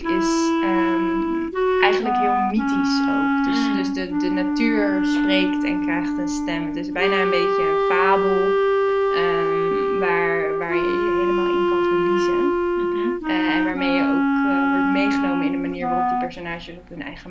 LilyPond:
\new Staff \with { instrumentName = "clarinet" } { \time 4/4 \tempo 4 = 118 e'2. fis'4 | b4 cis'2. | d'1~ | d'4.~ d'16 g'2~ g'16~ |
g'1~ | g'4 f'2.~ | f'2 dis'4 cis'4~ | cis'2. b4 | }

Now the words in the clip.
is um, eigenlijk heel mythisch ook. Dus, Mm. dus de, de natuur spreekt en krijgt een stem. Het is bijna een beetje een fabel um, waar, waar je je helemaal in kan verliezen. Mhm. Uh, en waarmee je ook uh, wordt meegenomen in de manier waarop die personages op hun eigen